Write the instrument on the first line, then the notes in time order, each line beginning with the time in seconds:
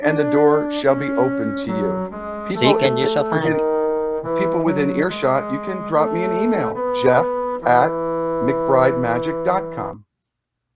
bassoon
0.01 D4
0.85 C#4
1.67 F#3
2.10 G#3
2.54 A3
3.39 D#3
4.23 E3
4.64 F#3
5.08 G#3
5.93 A3
6.74 B3
7.61 E3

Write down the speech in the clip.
and the door shall be open to you. People, seek and you shall within- people within earshot, you can drop me an email, jeff at mcbridemagic.com.